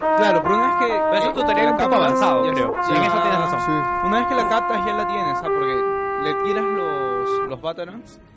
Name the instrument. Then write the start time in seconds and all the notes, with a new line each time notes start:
trombone
0.01 D#4
0.45 F4
0.89 D#4
1.38 D4
1.81 C4
2.75 F4
5.44 G4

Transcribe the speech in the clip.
Claro, pero una vez que... Pero es un tutorial un poco avanzado, ya- creo. ya- En eso tienes razón. Sí. Una vez que la captas ya la tienes, ¿ah? Porque le tiras los, los Batarans